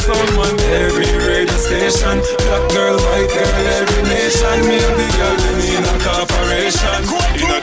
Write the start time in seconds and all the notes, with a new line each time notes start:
0.00 G#4
1.53 A#4
2.03 B4
3.57 A#4
3.84 G#4
4.07 A#4
5.09 F#4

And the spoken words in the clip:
sound man, every radio station. Black girl, white girl, every nation. Me and the girl them in a corporation.